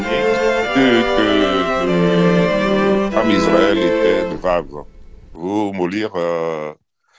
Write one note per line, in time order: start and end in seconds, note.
0.00 0.65 A3
0.00 0.68 A4
0.00 0.62 C5
0.00 1.24 F5
0.62 1.25 B3
0.62 1.87 G4
0.62 1.55 D5
1.25 1.87 C4
1.25 1.87 E5
1.59 3.09 C5
1.87 2.49 F3
1.87 2.49 A4
1.87 3.10 D5
2.50 3.12 G3
2.50 3.11 G4
3.09 3.72 G#3
3.09 4.35 E4
3.09 3.71 B4
3.09 3.73 E5
3.72 4.34 A3
3.72 4.36 A4
3.72 4.36 C5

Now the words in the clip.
que le âme Israël était le Vav, vous Molir, euh,